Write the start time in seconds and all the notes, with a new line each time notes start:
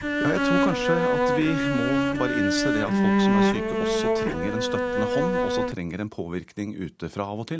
0.01 D4
0.35 C#4
0.69 B3
1.44 C#4
2.15 D4
2.88 G3
3.55 A3
4.32 B3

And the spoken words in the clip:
Ja, jeg tror kanskje at vi må bare innse det at folk som er syke også trenger en støttende hånd, også trenger en påvirkning utefra av og til.